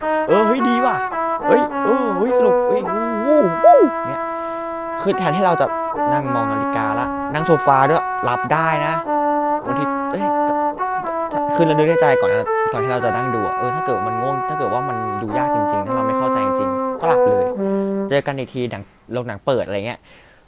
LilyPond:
\new Staff \with { instrumentName = "trombone" } { \time 4/4 \tempo 4 = 106 dis'8 e'8 fis'4 e'8 d'8 cis'4 | b4 e'2.~ | e'4 fis'4 e'8 d'8 cis'4~ | cis'4 fis'2 e'4 |
d'4 cis'4 d'4 fis'8 e'8 | d'4 b'4 a'8 g'8 fis'4~ | fis'2. d'4 | c'2 b4 g4 | }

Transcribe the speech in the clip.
เออเฮ้ยดีว่ะเอ้ยเออเฮ้ยสนุกเฮ้ยวู้วู้วู้เงี้ยคือแทนที่เราจะนั่งมองนาฬิกาละนั่งโซฟาด้วยหลับได้นะวันที่เอ้ยคือเรานึกในใจก่อนก่อนที่เราจะนั่งดูเออถ้าเกิดมันง่วงถ้าเกิดว่ามันดูยากจริงๆถ้าเราไม่เข้าใจจริงๆก็หลับเลยเจอกันอีกทีหนังลงหนังเปิดอะไรเงี้ย